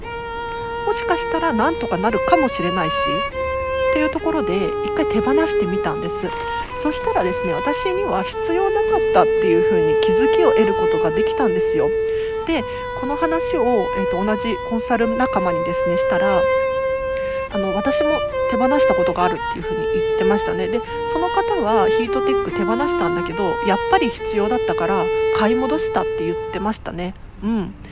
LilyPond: \new Staff \with { instrumentName = "violin" } { \time 4/4 \tempo 4 = 72 ais'2~ ais'8 c''8 cis''4 | c''4 gis'2~ gis'8 ais'8 | b'2 a'2~ | a'2. b'4~ |
b'2 c''2~ | c''4 d''4 c''4 a'16 ais'16 a'8~ | a'4 ais'4 a'8 g'8 f'4 | ais'4 a'2. | }